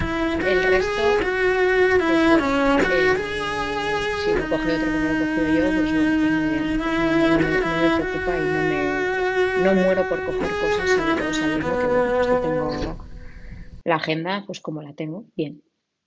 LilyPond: \new Staff \with { instrumentName = "cello" } { \time 4/4 \tempo 4 = 150 e'4 fis'4 gis'4 fis'4~ | fis'4 e'4 cis'4 fis'4 | gis'2. dis'4~ | dis'1~ |
dis'4 e'4. fis'8 e'4 | fis'1~ | fis'2 gis'4 fis'8 e'8 | dis'4 b2. | }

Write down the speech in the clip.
el resto, pues bueno, eh, si lo coge otro que no lo he cogido yo, pues bueno, pues muy bien, pues no, no, me, no me preocupa y no me no muero por coger cosas, sobre todo sabiendo que bueno, pues que tengo la agenda, pues como la tengo, bien.